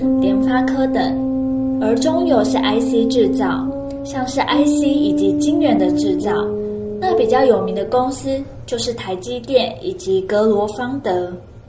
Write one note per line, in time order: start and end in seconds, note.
0.00 3.64 C4
3.65 4.49 C#4
4.49 6.20 D4
6.20 7.05 G#3
7.05 7.91 A3